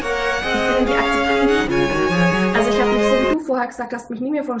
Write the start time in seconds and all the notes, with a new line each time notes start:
0.00 A#3 A#4 C#5 F#5
0.42 C4 G#4 D#5
0.86 C#4 C#5 F5
1.27 C#4 G#4
1.47 D#4 F#5
1.68 C#3 F4 C#5 G#5
1.91 D#3 F#4
2.10 F3 G#4
2.31 F#3
2.53 G#3 D#5
2.73 C5
2.84 A#4
2.97 C5
3.17 F#4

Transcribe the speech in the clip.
ich bin in die Akzeptanz auch gegangen. Also ich habe mich, so wie du vorher gesagt hast, mich nie mehr vor den